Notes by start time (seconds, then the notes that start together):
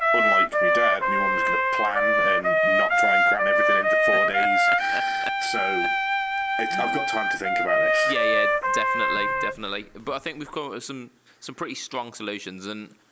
0.00 E5
0.52 D5
1.00 C5
1.94 D5
2.43 D#5
2.89 F5
3.38 D5
3.82 D#5
4.33 F5
4.79 G5
7.43 F5
7.66 D#5
8.14 D5
8.62 C5